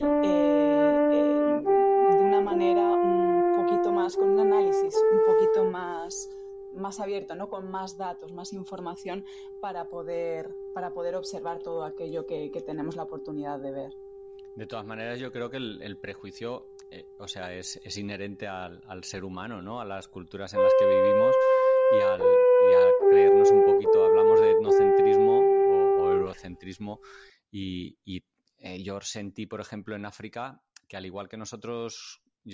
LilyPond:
\new Staff \with { instrumentName = "horn" } { \time 4/4 \tempo 4 = 73 d'2 g'4 f'4~ | f'4 g'4 a'4 g'4~ | g'1~ | g'1~ |
g'1~ | g'1~ | g'4 c''2 b'4 | g'4 a'4 g'2 | }